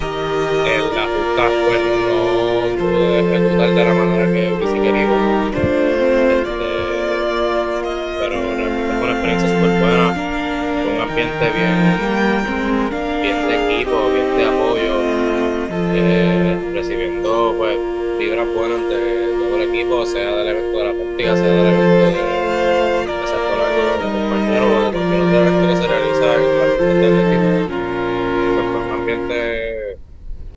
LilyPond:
<<
  \new Staff \with { instrumentName = "violin" } { \time 4/4 \tempo 4 = 65 dis''4 d''2 c''4~ | c''4 ais'4 c''4 d''4~ | d''8 dis''8 f''2. | g''2 f''4 dis''4~ |
dis''2 d''2~ | d''2. c''4 | f''4 d''4 dis''4 d''4 | c''2 ais'2 | }
  \new Staff \with { instrumentName = "violin" } { \time 4/4 ais'2. a'4~ | a'4 g'4 f'2~ | f'2 a'4 ais'4~ | ais'2~ ais'8 gis'8 g'4 |
f'4 a'4 ais'2~ | ais'2. a'4 | c''4 ais'4. a'8 ais'4~ | ais'4 a'4 f'2 | }
  \new Staff \with { instrumentName = "viola" } { \time 4/4 g'4 f'2.~ | f'4 d'8 dis'8 d'8 c'8 ais4~ | ais4 c'2 d'4 | dis'4 ais8 c'8 d'4 dis'4 |
c'4 f'2.~ | f'1~ | f'2 dis'4 f'4 | g'4 f'8 dis'8 cis'2 | }
  \new Staff \with { instrumentName = "cello" } { \time 4/4 dis4 ais4 ais,4 f4~ | f4 g4 a4 ais4~ | ais4 a4 f4 ais4 | dis8 f8 g8 gis8 ais4 c'4 |
a4 f4 ais2~ | ais2. f4 | a4 ais8 a8 g4 f4 | dis4 f4 ais,2 | }
>>